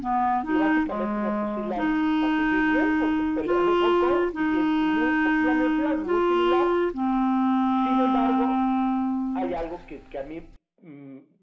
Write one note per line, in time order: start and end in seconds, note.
0.00 0.43 B3
0.43 0.86 D#4
0.86 1.73 G#3
1.76 3.45 D#4
3.45 4.32 F4
4.32 6.05 D#4
6.05 6.92 F4
6.93 9.54 C4